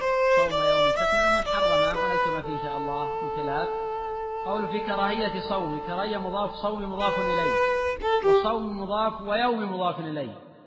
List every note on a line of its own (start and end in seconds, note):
0.00 0.48 C5
0.50 0.96 D5
0.96 1.44 E5
1.45 1.93 D5
1.94 2.41 B4
2.41 6.99 A4
6.99 7.96 B4
8.01 8.22 A4
8.22 8.47 G4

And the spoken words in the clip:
صوم يوم الشك منهم من حرم ونذكر ما فيه إن شاء الله من خلاف. قول في كراهية صوم كراهية مضاف صوم مضاف إليه وصوم مضاف ويوم مضاف إليه